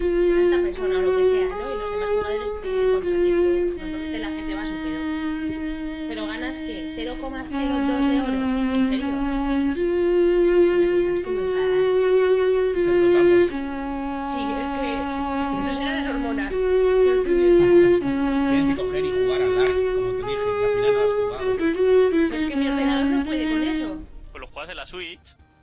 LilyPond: \new Staff \with { instrumentName = "viola" } { \time 4/4 \tempo 4 = 80 f'4 fis'4 gis'4. fis'8 | f'4 dis'2.~ | dis'2 cis'4 c'4 | cis'4 f'2 fis'4~ |
fis'4 f'4 cis'2~ | cis'2 fis'4 f'4 | cis'4 fis'2 gis'4~ | gis'8 fis'16 e'16 fis'8 e'16 dis'16 cis'4 dis'4 | }